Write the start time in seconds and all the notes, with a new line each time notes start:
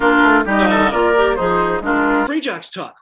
0.00 A#3 D4 F4 A#4
0.22 A3
0.44 G3 D#4 G4 D#5
0.70 A4
0.91 A#3 F4 A#4 D5
1.16 G4
1.35 F3 D#4 G#4 C5
1.80 G#3 D4 F4 A#4